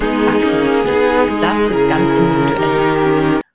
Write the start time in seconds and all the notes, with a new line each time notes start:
0.00 G#3 B3 D#4 G#4
0.42 A#3 C#4
0.85 B3 D#4 G#4
1.28 G#3
1.71 C#3 E4 A#4
2.56 D#3 D#4 G4
3.02 C#4